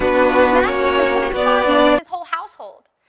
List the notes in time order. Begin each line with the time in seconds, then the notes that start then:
0.00 B3 D4 F#4 B4
0.64 A#3 C#4 C#5
1.32 B3 D5
1.65 D4 D5